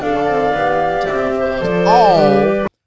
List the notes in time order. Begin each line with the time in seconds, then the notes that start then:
0.00 D4 A4 D5 F5
0.26 C4
0.54 B3 G4
1.06 C4 E5
1.36 C5
1.61 F3 A4 D5
2.12 G3 G4 B4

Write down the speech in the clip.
a long time for us all